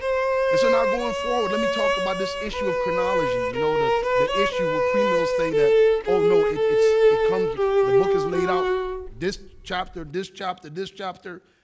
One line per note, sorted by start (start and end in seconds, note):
0.00 0.98 C5
0.98 2.49 C#5
2.52 3.53 B4
3.53 4.03 A#4
4.03 4.27 B4
4.27 4.51 C#5
4.51 5.50 B4
5.50 6.01 A4
6.05 6.55 G#4
6.55 7.55 A4
7.55 8.31 G4
8.31 9.06 F#4